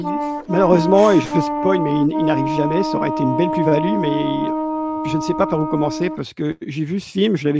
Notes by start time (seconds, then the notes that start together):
0.00 D4
0.44 D#4
1.26 D4
2.06 D#4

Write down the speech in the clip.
Il- Malheureusement, et je spoil, mais il, il n'arrive jamais. Ça aurait été une belle plus-value, mais je ne sais pas par où commencer parce que j'ai vu ce film, je l'avais